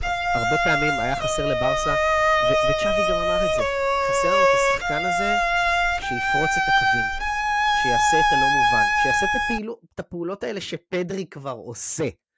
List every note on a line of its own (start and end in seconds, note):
0.02 1.20 F5
1.20 3.59 D#5
3.59 4.79 C#5
4.81 6.01 F5
6.01 7.20 G5
7.20 9.58 G#5